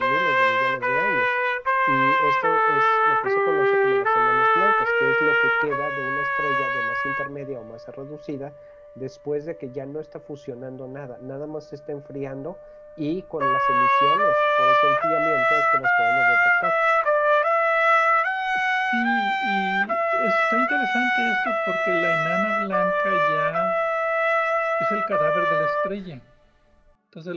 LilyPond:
\new Staff \with { instrumentName = "trumpet" } { \time 4/4 \tempo 4 = 74 c''4 b'4 c''4 a'4 | g'4 a'4 ais'4 cis''4~ | cis''4 d''2.~ | d''1~ |
d''8 cis''4 d''4 e''4 f''8~ | f''8 e''8 d''8 e''4 fis''4 g''8~ | g''8 e''4 fis''4 e''4. | d''4 e''2 d''4 | }